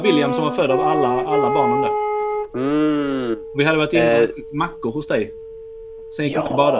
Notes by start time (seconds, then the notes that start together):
0.00 B3
0.65 F#4
1.27 G#4
2.45 A4